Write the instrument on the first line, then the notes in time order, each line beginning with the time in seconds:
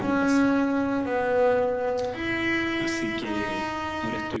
double bass
0.00 C#4
1.05 B3
2.14 E4
3.23 D#4